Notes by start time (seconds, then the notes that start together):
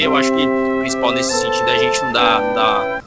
0.00 C4 G4 E5
0.87 G4 C5
1.28 B3 A4 A5
1.72 A3
2.13 B3 D4 B4 G5
2.58 C#4 E4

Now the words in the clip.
Eu acho que o principal nesse sentido é a gente não dá, não dá